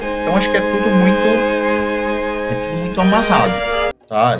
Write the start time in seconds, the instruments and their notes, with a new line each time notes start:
0.00 cello G#3, viola D#4, violin C5 G#5
2.95 cello G3, viola A#4, violin D#5 G5
3.21 cello G#3
3.45 cello A#3, violin D5 F5
3.70 viola G#4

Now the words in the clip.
Então acho que é tudo muito é tudo muito amarrado, tá?